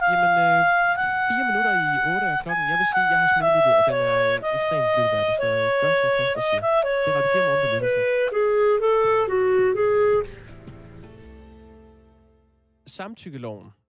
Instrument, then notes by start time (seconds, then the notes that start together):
clarinet
0.00 F5
0.96 F#5
2.47 G#5
2.93 F#5
3.41 E5
3.90 C#5
4.41 D#5
5.38 C#5
6.35 D#5
6.61 E5
6.83 C#5
7.81 B4
8.31 G#4
8.79 A4
9.27 F#4
9.74 G#4